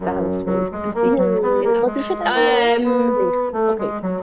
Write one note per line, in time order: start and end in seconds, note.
0.00 0.45 F#2
0.46 0.69 F#3
0.71 0.94 G#3
0.94 1.17 A#3
1.17 1.40 F#3
1.42 1.64 B3
1.64 1.85 A#3
1.85 2.32 G#3
2.34 2.80 A#3
2.84 3.52 B3
3.52 3.75 A3
3.78 4.01 G#3
4.02 4.22 F#3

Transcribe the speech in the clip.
Da haben sie Freude. Jö, genau. Was ist denn? Ähm. Okay.